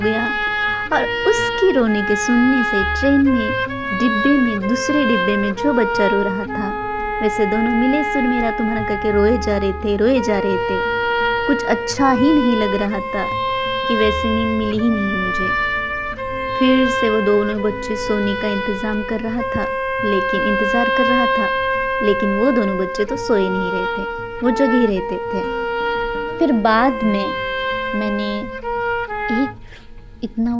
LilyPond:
\new Staff \with { instrumentName = "oboe" } { \time 4/4 \tempo 4 = 65 gis'4 ais'4 gis'4. c''8 | cis''4 c''4 ais'4 gis'4~ | gis'2. ais'4~ | ais'4 b'4 c''2 |
d''4. c''4. b'4~ | b'4 c''2.~ | c''4 ais'4. a'8 ais'4~ | ais'4 c''2 ais'8 gis'8 | }